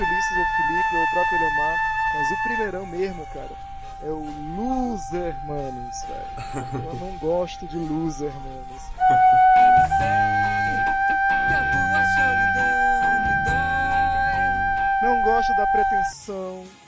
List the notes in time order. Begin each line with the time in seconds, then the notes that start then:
0.00 A5
2.67 G5
8.97 F#5
9.88 G5